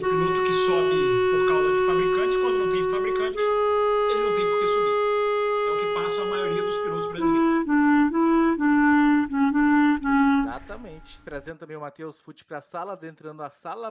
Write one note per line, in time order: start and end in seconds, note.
0.00 3.33 F#4
3.34 7.15 G#4
7.17 7.65 E4
7.65 8.10 D4
8.10 8.56 E4
8.56 9.27 D4
9.28 9.50 C#4
9.50 9.98 D4
10.00 10.47 C#4